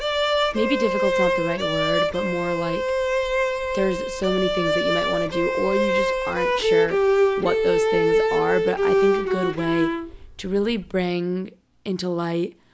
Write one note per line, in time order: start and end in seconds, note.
0.00 0.53 D5
0.54 1.58 C5
1.58 2.11 D5
2.13 4.22 C5
4.22 5.29 D5
5.30 6.34 C5
6.34 6.61 B4
6.62 6.88 A4
6.90 7.43 G4
7.45 8.76 A4
8.76 9.27 G4
9.27 9.53 F#4
9.57 10.11 E4